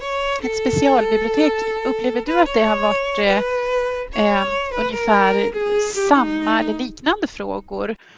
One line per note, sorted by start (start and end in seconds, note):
0.00 0.41 C#5
0.41 2.25 A4
2.26 2.45 B4
2.45 3.25 C#5
3.25 4.07 B4
4.13 4.71 C#5
4.71 4.91 B4
4.91 5.52 A#4
5.53 5.94 G#4
5.94 6.14 G4
6.14 6.96 D#4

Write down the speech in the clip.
ett specialbibliotek. Upplever du att det har varit eh, eh, ungefär samma eller liknande frågor